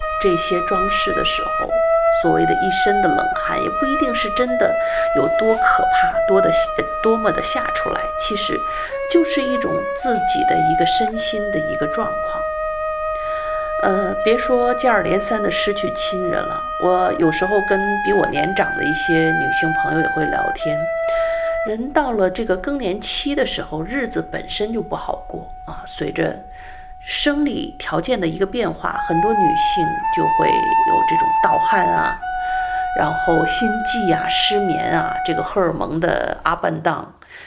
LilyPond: \new Staff \with { instrumentName = "flute" } { \time 4/4 \tempo 4 = 54 dis''4. e''8 fis''4 dis''4 | e''4 fis''8 e''8 dis''2 | cis''4 fis''4 dis''2~ | dis''2.~ dis''8 gis''8~ |
gis''8 g''2 e''4 fis''8~ | fis''1~ | fis''2 gis''4 a''4~ | a''4 fis''2. | }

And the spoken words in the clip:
这些装饰的时候，所谓的一身的冷汗，也不一定是真的有多可怕，多的多么的吓出来，其实就是一种自己的一个身心的一个状况。呃，别说接二连三的失去亲人了，我有时候跟比我年长的一些女性朋友也会聊天。人到了这个更年期的时候，日子本身就不好过啊。随着生理条件的一个变化，很多女性就会有这种盗汗啊，然后心悸啊、失眠啊，这个荷尔蒙的 up and down